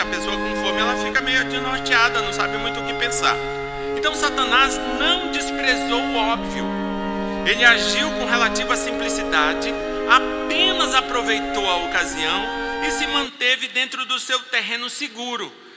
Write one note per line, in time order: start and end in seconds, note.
0.00 1.15 G#3
0.00 1.15 D#4
0.00 1.15 C5
0.00 1.15 G#5
1.15 4.04 C#3
1.15 4.04 C#4
1.15 6.33 G#4
1.15 4.03 F5
4.04 5.18 C4
4.04 5.20 D#4
4.04 5.20 F#5
5.18 6.33 C#4
5.18 7.51 C#4
5.18 6.35 F5
6.33 7.48 G3
6.33 7.49 A#4
6.33 10.96 D#5
7.52 8.64 G#3
7.52 8.67 C4
7.52 12.11 G#4
8.64 9.79 A#3
8.64 9.80 C#4
9.80 10.95 C4
9.80 10.95 D#4
10.95 12.10 C#4
10.95 13.26 C#4
10.95 12.10 F5
12.10 13.26 A#3
12.10 13.26 A#4
12.10 13.25 G5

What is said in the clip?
A pessoa com fome ela fica meio desnorteada, não sabe muito o que pensar. Então Satanás não desprezou o óbvio. Ele agiu com relativa simplicidade, apenas aproveitou a ocasião e se manteve dentro do seu terreno seguro.